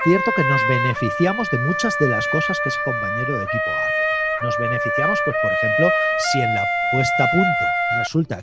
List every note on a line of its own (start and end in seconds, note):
0.00 0.92 C5
0.94 3.46 D5
3.46 4.38 D#5
4.40 5.32 D5
5.32 6.23 D#5
6.23 8.07 F5